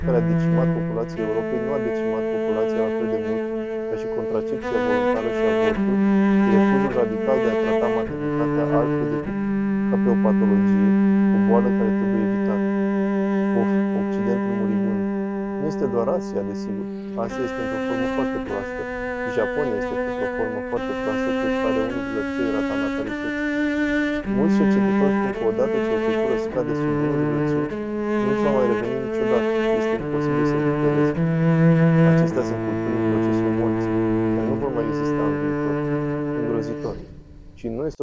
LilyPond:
\new Staff \with { instrumentName = "cello" } { \time 4/4 \tempo 4 = 52 e4 a2. | b8 a8 g4 a4 d4 | g1~ | g2. c'4 |
b2 c'4 cis'4 | d'4 g4 a4 d4 | gis4 a4 d4 e4 | a,2 d2 | }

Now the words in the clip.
care a decimat populația Europei nu a decimat populația la fel de mult ca și contracepția voluntară și avortul și refuzul radical de a trata maternitatea altfel decât ca pe o patologie, o boală care trebuie evitată. Of, Occidentul muribund. Nu este doar Asia, desigur. Asia este într-o formă foarte proastă și Japonia este într-o formă foarte proastă, cred că are 1,3 rata natalității. Mulți cercetători spun că odată ce o cultură scade sub 1,5, nu își va mai reveni niciodată. Este imposibil să recupereze. Acestea sunt culturi în procesul morții, care nu vor mai exista în viitor. Îngrozitor. Și nu este